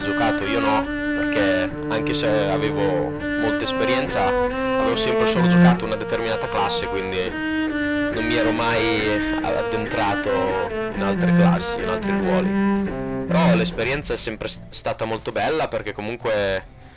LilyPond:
\new Staff \with { instrumentName = "cello" } { \time 4/4 \tempo 4 = 140 d'4 cis'4 d'2 | d2.~ d8 d'8~ | d'8 c'4 b4 c'4 a8~ | a8 f4 ais2~ ais8~ |
ais4 dis'4 d'4 dis'4 | ais4 dis'4 ais4 dis'8 d'8 | c'8 ais8 a8 g8 f4 ais8 a8 | g8 fis8 g4 c4 f4 | }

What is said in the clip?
giocato, io no, perché anche se avevo molta esperienza, avevo sempre solo giocato una determinata classe, quindi non mi ero mai addentrato in altre classi, in altri ruoli. Però l'esperienza è sempre stata molto bella perché comunque